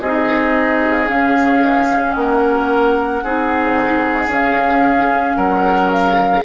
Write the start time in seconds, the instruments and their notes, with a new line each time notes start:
0.00 bassoon C4, clarinet D#4, oboe G#4, flute D#5
1.07 bassoon C#4, clarinet C#4, flute F5
2.15 bassoon A#3, oboe A#4, flute F#5
3.23 bassoon C4, clarinet D#4, oboe G#4
4.27 bassoon C#4, clarinet C#4, flute F5
5.36 bassoon F#3, oboe A#4, flute F#5
5.91 flute F5